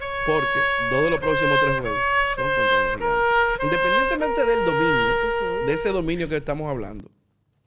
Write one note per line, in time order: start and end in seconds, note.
0.00 1.20 C#5
1.21 1.81 C5
1.84 2.36 C#5
2.36 2.96 C5
2.99 3.59 A#4
3.59 4.19 C5
4.19 5.99 A#4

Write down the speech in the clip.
porque dos de los próximos tres juegos son contra los gigantes. Independientemente del dominio, de ese dominio que estamos hablando,